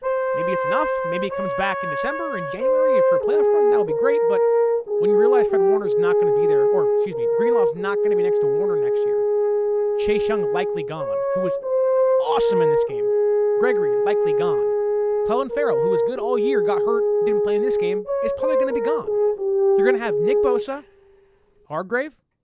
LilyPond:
\new Staff \with { instrumentName = "horn" } { \time 4/4 \tempo 4 = 93 c''2 cis''2 | c''4 gis'4 ais'4. gis'8~ | gis'8 g'8 gis'2 ais'4 | gis'1~ |
gis'4 cis''4 c''4 ais'4 | gis'1 | ais'4 gis'2. | cis''8 c''8 ais'8 gis'8 g'4 gis'4 | }